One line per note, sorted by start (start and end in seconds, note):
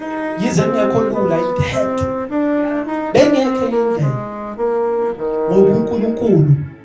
0.00 0.56 D#4
0.57 1.13 C4
1.13 1.70 B3
1.71 2.28 C4
2.29 2.86 D4
2.86 3.14 D#4
3.15 3.42 D4
3.42 3.70 C4
3.70 3.99 A#3
4.01 4.56 G#3
4.56 5.14 A#3
5.17 6.30 D#3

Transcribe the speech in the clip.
yize kungekho lula it had to Yeah. bengekho indlela ngoba uNkulunkulu